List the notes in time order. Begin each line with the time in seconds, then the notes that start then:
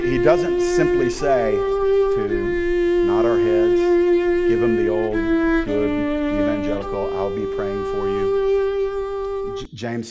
0.00 F4
1.18 G4
2.28 F4
5.11 E4
5.66 D4
6.81 G4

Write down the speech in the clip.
he doesn't simply say to nod our heads, give them the old good evangelical, I'll be praying for you. James